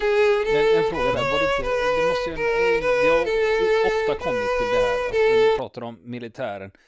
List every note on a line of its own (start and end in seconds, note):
0.00 0.45 G#4
0.45 0.91 A4
0.94 1.16 B4
1.16 1.62 C#5
1.62 2.32 B4
2.36 2.80 A#4
2.80 3.24 B4
3.24 4.17 A4
4.20 5.11 B4
5.11 5.58 A4